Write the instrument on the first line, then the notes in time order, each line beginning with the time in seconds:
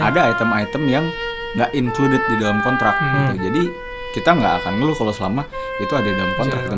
oboe
0.00 F4
0.60 A#4
1.85 A4
2.42 G4
3.37 A4
3.64 B4
5.52 C5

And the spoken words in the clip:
Ada item-item yang nggak included di dalam kontrak Hmm. gitu. Jadi kita nggak akan ngeluh kalau selama itu ada di dalam kontrak. Bisa Gitu.